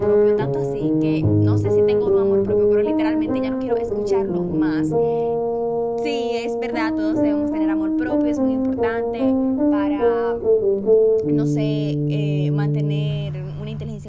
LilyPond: \new Staff \with { instrumentName = "tuba" } { \time 4/4 \tempo 4 = 147 gis4 cis4 dis4 gis,4 | gis4 g4 gis4 dis'4 | c'4 ais8 gis8 g8 f8 dis4 | ais1~ |
ais8 dis'4 d'4 dis'4~ dis'16 d'16~ | d'8 c'4 ais4 c'4 d'8~ | d'8 ais4 a8 g8 a4 d8~ | d1 | }